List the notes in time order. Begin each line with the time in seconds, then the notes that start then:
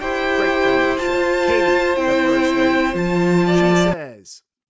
0.00 E4 G4 C5 G5
0.98 F4 A5
1.96 C4 E4 G5
2.93 F3 F4 A5
3.46 D5